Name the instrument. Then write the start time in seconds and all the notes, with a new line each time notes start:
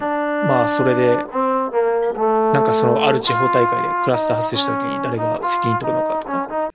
trombone
0.00 D4
1.32 C4
1.71 A#3
2.15 A3
3.26 F4
4.11 D#4
4.52 C#4
5.17 D#4
5.42 F4
5.82 D#4
6.27 C#4
6.49 D#4